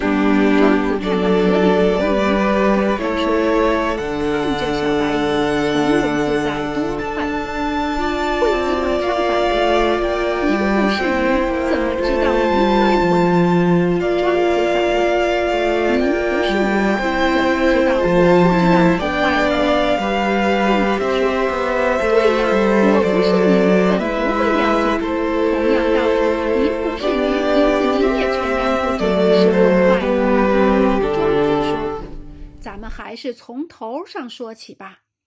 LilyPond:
<<
  \new Staff \with { instrumentName = "violin" } { \time 4/4 \tempo 4 = 60 g'4 d''2 cis''4 | fis''2. a''4~ | a''4 f''4 g''2 | a''2 f''2 |
g''2 a''4 g''8 f''8~ | f''4 e''2 d''4 | e''4 c''2 d''4 | e''4 d''8 c''8 b'4 a'4 | }
  \new Staff \with { instrumentName = "violin" } { \time 4/4 d'4 a'4 b'4 a'4~ | a'1 | d''2. c''4~ | c''2 d''2~ |
d''4 c''2 d''4 | b'4 c''2. | b'4 a'2 g'4~ | g'4 a'4 g'2 | }
  \new Staff \with { instrumentName = "viola" } { \time 4/4 b4 d'4 g'4 e'4 | d'1 | f'2. e'4 | f'1~ |
f'4 e'4 f'8 e'8 d'4 | g'2 a'2 | e'2. d'4 | c'4 a4 b8 c'8 d'4 | }
  \new Staff \with { instrumentName = "cello" } { \time 4/4 g4 fis4 g4 a4 | d2. d'4~ | d'8 c'8 ais8 a8 ais8 g8 c'8 ais8 | a8 g8 f4 ais4. a8 |
ais8 g8 c'4 f4 b4 | g4 c'8 b8 a8 g8 fis4 | gis4 a2 b4 | c'4 fis4 g4 d4 | }
>>